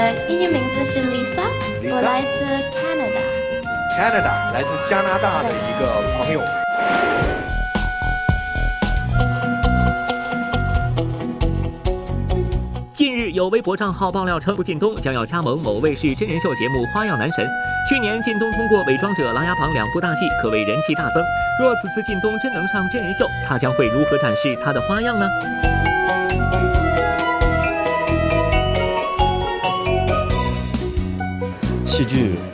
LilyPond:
\new Staff \with { instrumentName = "clarinet" } { \time 4/4 \tempo 4 = 66 c''2 cis''4 c''4 | f''4 cis''4 dis''4 f''4 | fis''2 f''2 | gis''1~ |
gis''2 ais''8 gis''8 fis''4 | gis''4 ais''4 f''8 dis''8 f''4 | g''2 d''4 dis''8 f''8 | g''4 f''4. dis''4. | }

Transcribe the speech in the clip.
英语名字是 Lisa，我来自 Canada。Canada，来自加拿大的一个朋友。有微博账号爆料称，靳东将要加盟某卫视真人秀节目《花样男神》。去年，靳东通过《伪装者》《琅琊榜》两部大戏，可谓人气大增。若此次靳东真能上真人秀，他将会如何展示他的花样呢？戏剧